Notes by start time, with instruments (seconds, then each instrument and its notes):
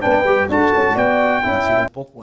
0.00 tuba B3, trombone D4, horn B4, trumpet G5
0.23 tuba G3, trombone G4
0.49 tuba D4, trombone F#4, horn A4, trumpet A5
0.74 tuba C#4
0.93 tuba B3, horn D5, trumpet G5
1.43 tuba C#4, trombone E4, horn E5